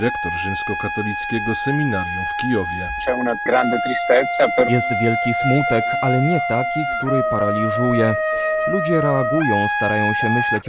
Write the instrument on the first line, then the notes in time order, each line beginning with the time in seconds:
trumpet
0.00 G#5
3.52 F5
7.06 D#5
9.40 G#5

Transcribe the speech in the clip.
rektor rzymskokatolickiego seminarium w Kijowie. Jest wielki smutek, ale nie taki, który paraliżuje. Ludzie reagują, starają się myśleć